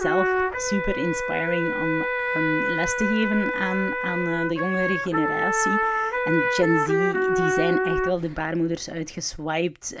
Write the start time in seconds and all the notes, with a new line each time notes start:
0.00 F#4
0.53 B4
4.56 C#5
5.12 A4
6.12 B4
6.62 A4
6.88 G4
7.13 F#4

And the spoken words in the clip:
zelf super inspiring om um, les te geven aan, aan uh, de jongere generatie. En Gen Z, die zijn echt wel de baarmoeders uitgeswiped.